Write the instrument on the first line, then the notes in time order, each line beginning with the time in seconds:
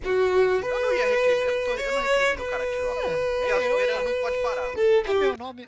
violin
0.04 F#4
0.62 B4
1.77 C#5
2.38 B4
4.75 A4
5.07 G4